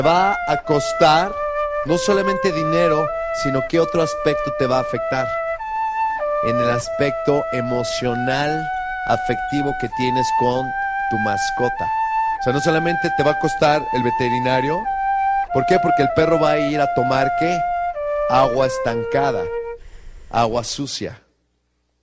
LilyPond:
\new Staff \with { instrumentName = "flute" } { \time 4/4 \tempo 4 = 97 f''4 e''4 d''4 c''4 | d''4 e''4 d''2 | e''4 a''4 d''4 e''4~ | e''4 fis''2. |
a''4 g''2 a''4 | g''2 a''2 | g''4 f''4 e''4 f''4~ | f''4 d''4 c''8 ais'4. | }